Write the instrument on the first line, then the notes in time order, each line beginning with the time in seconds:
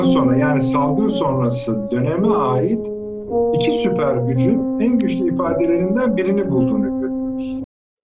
tuba
0.00 C4
1.08 C#4
2.18 G#3
3.30 A#3
4.35 C4
5.46 C#4
6.53 C4